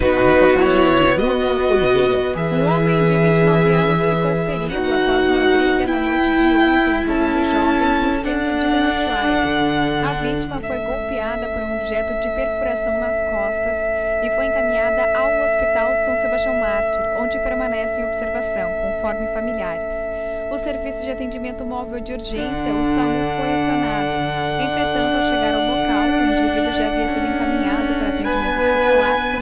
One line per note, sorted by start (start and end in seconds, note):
0.00 2.35 B3
0.00 0.57 D#4
0.00 1.14 F#4
0.00 0.57 B4
0.57 1.15 E4
0.57 1.17 C#5
1.14 2.34 F#4
1.14 7.03 B4
1.14 2.35 D#5
2.34 4.70 E3
2.34 4.69 G#4
2.34 4.68 E5
4.68 5.87 D#4
4.68 5.86 F#4
4.68 5.86 F#5
5.86 8.21 E4
5.86 7.04 E4
5.86 7.04 G5
7.06 8.24 C#4
7.06 28.24 A4
7.06 8.24 A5
8.23 10.57 D4
8.23 9.42 D4
8.23 10.59 F#5
9.44 10.57 D3
10.57 22.34 A3
10.57 22.34 C#4
10.57 22.37 E5
22.34 25.86 D3
22.34 29.40 D4
22.34 28.24 F#5
25.86 27.03 D4
27.07 28.25 C#4
28.24 29.41 B3
28.24 29.41 B4
28.24 29.41 G#5